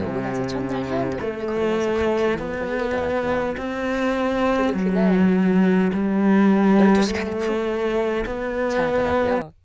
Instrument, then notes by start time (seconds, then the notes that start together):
cello
0.00 C3
1.20 A3
2.38 B3
3.57 C4
4.73 F#3
5.93 G3
7.07 A3
8.26 B3